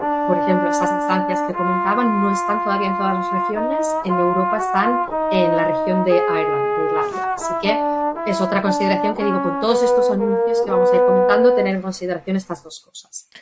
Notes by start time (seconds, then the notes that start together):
0.00 D4
1.53 F4
3.54 D#4
4.09 F4
4.58 F#4
4.82 F4
5.10 D#4
6.09 G#4
7.12 F#4
7.40 E4
7.64 D4
8.15 E4
8.64 D4
9.18 C#4
9.67 B3
10.16 A#3
10.69 B3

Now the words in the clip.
por ejemplo, esas instancias que comentaban no están todavía en todas las regiones. En Europa están en la región de Ireland, de Irlanda. Así que es otra consideración que digo, con todos estos anuncios que vamos a ir comentando, tener en consideración estas dos cosas.